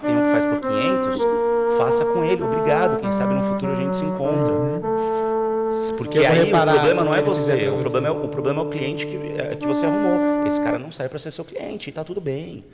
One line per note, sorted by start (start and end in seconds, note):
0.02 0.61 D4
0.61 1.18 C4
1.18 2.38 A#3
2.39 2.99 A3
3.02 3.61 G3
3.61 4.21 F#3
4.22 4.81 D3
4.81 6.01 A3
6.01 9.59 D3
9.59 10.79 D4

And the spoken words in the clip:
tem um que faz por 500, faça com ele, obrigado. Quem sabe no futuro a gente se encontra. Porque aí o problema não que é você, o você. problema é, o problema é o cliente que, é, que você arrumou. Esse cara não sai para ser seu cliente e tá tudo bem.